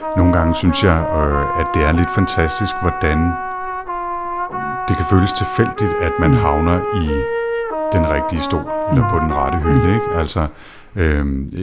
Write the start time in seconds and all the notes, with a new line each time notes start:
0.00 D#4
0.66 C#4
0.97 D#4
1.29 F4
1.95 F#4
3.86 F4
4.51 F#4
5.76 G#4
7.06 A#4
7.70 D#4
8.34 C#4
8.65 D#4
8.99 F4
9.29 F#4
9.63 G#4